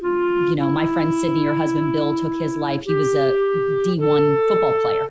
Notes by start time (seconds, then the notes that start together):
0.00 F4
0.56 E4
2.85 G4
3.97 A4